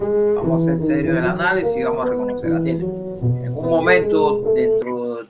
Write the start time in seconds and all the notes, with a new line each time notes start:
0.00 G#3
0.43 E3
0.79 D#3
1.03 E3
1.22 F#3
1.61 A#3
2.02 B3
2.43 E3
2.80 F#3
3.21 B2
3.62 B3
3.85 A3
4.01 G#3
4.44 A3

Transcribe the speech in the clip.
Vamos a ser serios en el análisis y vamos a reconocer, atiende. En un momento dentro